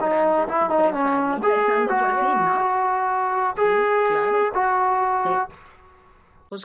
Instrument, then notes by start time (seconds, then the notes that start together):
trombone
0.00 D#4
0.48 E4
0.70 D#4
0.92 C#4
1.42 G#4
1.89 F#4
3.57 G#4
4.54 F#4